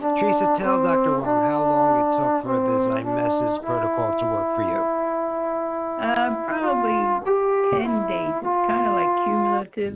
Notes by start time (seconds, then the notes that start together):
0.00 D4
0.63 C4
1.24 D4
2.43 C4
3.03 D4
3.62 E4
6.62 F4
7.25 G4
7.83 E4
8.43 F4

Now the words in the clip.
Teresa, tell Dr. Wong how long it took for the Zymessence protocol to work for you. Uh, probably 10 days. It's kind of like cumulative.